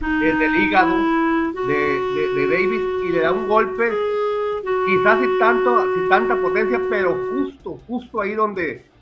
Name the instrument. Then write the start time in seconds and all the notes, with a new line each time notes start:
clarinet
0.01 D#4
0.77 E4
1.52 F#4
3.86 G#4
4.63 F#4